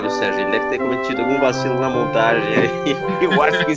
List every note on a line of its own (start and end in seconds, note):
0.00 0.75 B3
0.00 0.76 D4
0.00 1.50 G4
0.00 0.76 D5
0.76 1.13 C4
0.76 1.49 C4
0.76 1.13 E5
1.13 1.51 D4
1.13 1.49 F5
1.49 1.86 C3
1.49 1.91 E4
1.49 3.00 C5
1.49 3.74 G5
1.91 2.28 D3
1.91 2.26 F4
2.26 2.63 E3
2.26 3.01 G4
2.63 2.99 F3
2.99 3.36 G3
2.99 3.41 F4
2.99 3.38 B4
3.39 3.75 A3
3.39 3.75 E4
3.39 3.75 C5